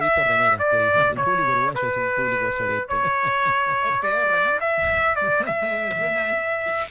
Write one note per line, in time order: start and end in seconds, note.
0.00 0.57 E5
0.58 1.15 D5
1.16 1.73 C#5
1.74 2.88 B4
2.88 4.02 C#5
4.02 4.59 D5
4.60 5.15 E5
5.15 5.43 D5
5.45 6.88 E5